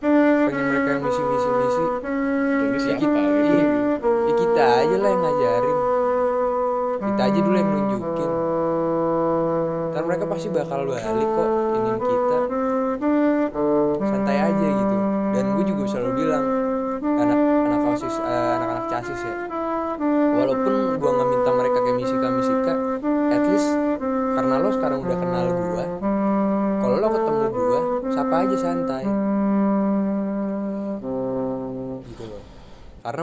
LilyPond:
\new Staff \with { instrumentName = "bassoon" } { \time 4/4 \tempo 4 = 60 d'8 cis'8 b4 cis'4 d'4 | ais4 b2 g4 | e2. a4 | b8 c'8 d'8 d8 g2 |
c'4 d'4 e'4 f'8 e'8 | d'8 c'8 b4 c'4 d'4 | c'4 f4 g4 a8 b8 | c'4 g2 c4 | }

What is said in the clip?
pengen mereka yang misi misi misi dan lu Ya siapa kita- gitu, iya. gitu. ya kita aja lah yang ngajarin kita aja dulu yang nunjukin. Ntar mereka pasti bakal balik kok inin kita. Santai aja gitu. Dan gue juga selalu bilang anak anak kausis eh, anak-anak casis ya. Walaupun gua nggak minta mereka kayak misika misika at least karena lo sekarang udah kenal gua kalau lo ketemu gua sapa aja santai. Gitu loh. Karena